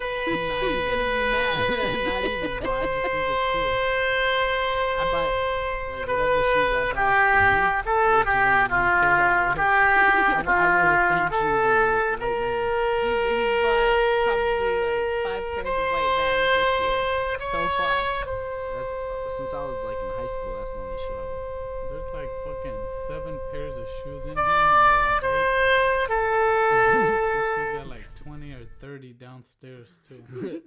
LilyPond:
\new Staff \with { instrumentName = "oboe" } { \time 4/4 \tempo 4 = 69 b'2. c''4~ | c''2. b'4 | g'4 a'8 g'8 f'4 g'4 | f'4 a'4 ais'2~ |
ais'2 c''2 | cis''4 c''2.~ | c''1 | d''4 c''4 a'2 | }